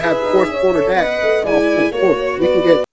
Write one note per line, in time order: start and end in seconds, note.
0.00 0.22 E4
0.00 0.70 G#4
0.00 0.49 B4
0.00 0.95 E5
0.25 0.47 D#4
0.47 0.95 C#4
0.47 0.96 C#5
0.74 0.96 A4
0.95 1.19 B3
0.95 1.44 B4
0.95 1.43 D#5
0.95 1.45 F#5
1.22 1.43 A3
1.43 1.91 G#3
1.43 1.92 E4
1.43 1.91 D5
1.43 1.92 G#5
1.91 2.39 A#3
1.91 2.84 F#4
1.91 2.40 C#5
1.91 2.38 C#5
2.38 2.84 B3
2.38 2.84 B4
2.38 2.84 D5